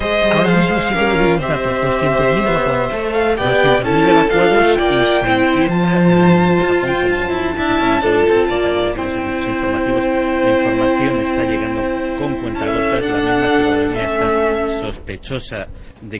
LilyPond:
<<
  \new Staff \with { instrumentName = "violin" } { \time 4/4 \tempo 4 = 129 dis''4 f''2 e''4~ | e''2~ e''8. f''8 g''8.~ | g''16 a''4 f''4 g''4.~ g''16~ | g''16 a''2~ a''8 g''8 a''8.~ |
a''2.~ a''16 g''8.~ | g''1~ | g''2. a''16 e''8. | fis''2 e''2 | }
  \new Staff \with { instrumentName = "violin" } { \time 4/4 c''2 ais'4 c''4~ | c''2.~ c''16 d''8.~ | d''16 a'2 d''4 c''8.~ | c''1~ |
c''16 e''4 a'4 d''4 c''8.~ | c''1~ | c''2. a'4~ | a'1 | }
  \new Staff \with { instrumentName = "viola" } { \time 4/4 gis'2 g'8 f'8 g'4~ | g'2~ g'16 a'4 g'8.~ | g'16 e'4 f'2 e'8.~ | e'16 f'2.~ f'8.~ |
f'16 e'4 f'2 e'8.~ | e'1~ | e'1 | d'2 cis'2 | }
  \new Staff \with { instrumentName = "cello" } { \time 4/4 gis8 g8 f8 gis8 cis'4 c'4~ | c'4~ c'16 b4 a4 b8.~ | b16 cis'4 d'8 a8 ais4 c'8.~ | c'16 f2 f'4. e'16~ |
e'16 d'8 cis'8 d'8 c'8 ais4 c'8.~ | c'1~ | c'2. cis'4 | d'2 a2 | }
>>